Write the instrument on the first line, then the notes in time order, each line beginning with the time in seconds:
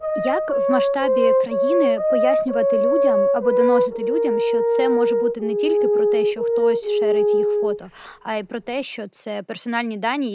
horn
0.00 D#5
0.48 C#5
0.98 C5
1.48 C#5
1.97 D#5
2.47 C#5
3.41 B4
3.91 A#4
5.38 G#4
6.37 A#4
6.82 G#4